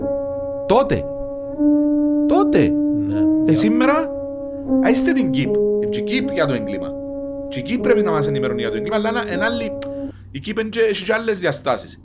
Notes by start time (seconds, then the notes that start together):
0.00 C#4
1.55 D4
3.11 D#4
3.88 C#4
4.68 C4
5.44 G#3
6.21 C#4
7.79 G#3
9.32 C#4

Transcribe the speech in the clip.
Τότε. Τότε. Ναι. Ε, Για- σήμερα, α, είστε την ΚΙΠ. Είναι και η ΚΙΠ για το έγκλημα. Και η ΚΙΠ πρέπει να μας ενημερώνει για το έγκλημα, αλλά ένα, ένα άλλη, η ΚΙΠ είναι και- έχει και άλλες διαστάσεις.